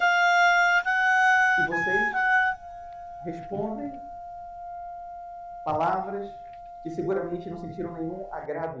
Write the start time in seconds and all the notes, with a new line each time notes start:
0.00 F5
0.84 F#5
1.70 G#5
2.12 F#5
2.54 F5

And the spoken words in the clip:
E vocês respondem palavras que seguramente não sentiram nenhum agrado